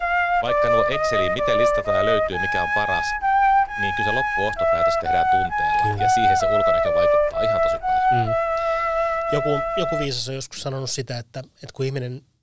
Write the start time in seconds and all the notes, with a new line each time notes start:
0.00 F5
0.46 D5
0.91 D#5
1.37 D5
1.84 D#5
2.32 G#5
3.21 G5
3.67 G#5
4.56 E5
5.03 F#5
5.49 G#5
5.97 F#5
6.39 E5
6.84 D5
7.32 E5
7.80 F#5
8.25 E5